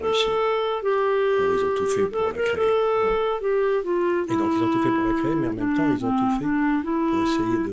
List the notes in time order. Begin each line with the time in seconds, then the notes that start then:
0.00 A4
0.82 G4
2.11 A4
2.35 A#4
2.56 A4
3.41 G4
3.83 F4
4.25 E4
5.55 D4
5.98 C4
6.40 D4
6.83 E4